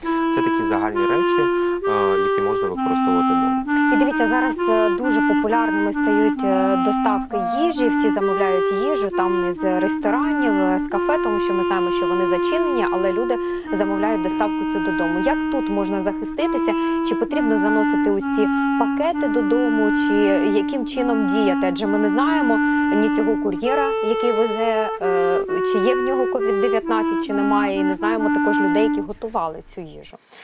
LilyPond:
\new Staff \with { instrumentName = "clarinet" } { \time 4/4 \tempo 4 = 66 e'4 f'4 g'4 c'4 | d'8 dis'8 f'8 d'8 dis'8 d'8 c'4 | ais8 d'8 g'4 f'8 dis'8 d'4 | f'2. dis'4~ |
dis'2 e'4 d'4 | cis'4 d'2 cis'4 | d'2 a'4. g'8 | fis'4 g'8 e'8 cis'8 d'16 e'16 d'4 | }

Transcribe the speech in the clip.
Це такі загальні речі, е, які можна використовувати вдома. І дивіться, зараз дуже популярними стають доставки їжі. Всі замовляють їжу там із ресторанів, з кафе, тому що ми знаємо, що вони зачинені, але люди замовляють доставку цю додому. Як тут можна захиститися? Чи потрібно заносити ось ці пакети додому, чи яким чином діяти? Адже ми не знаємо ні цього кур'єра, який везе, е, чи є в нього COVID-19, чи немає, і не знаємо також людей, які готували цю їжу.